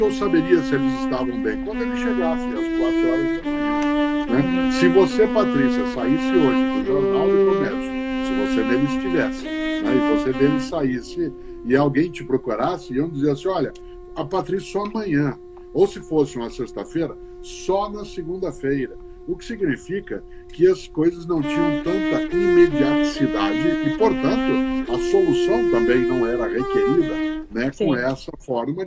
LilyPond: \new Staff \with { instrumentName = "viola" } { \time 4/4 \tempo 4 = 70 c'2 b4 e'4 | d'4 c'4 b4 c'4 | g4 c'2 dis'8 d'8 | c'8 f'2.~ f'8~ |
f'1~ | f'1~ | f'4 d'8 dis'8 f'8 d'8 dis'4 | c'4 f'2 g'8 dis'8 | }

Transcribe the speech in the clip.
eu saberia se eles estavam bem? Quando eles chegassem às quatro horas da manhã. Né? Uhum. Se você, Patrícia, saísse hoje do Jornal do Comércio, se você nele estivesse, né, e você dele saísse e alguém te procurasse, iam dizer assim: olha, a Patrícia só amanhã. Ou se fosse uma sexta-feira, só na segunda-feira o que significa que as coisas não tinham tanta imediaticidade e, portanto, a solução também não era requerida né, com essa forma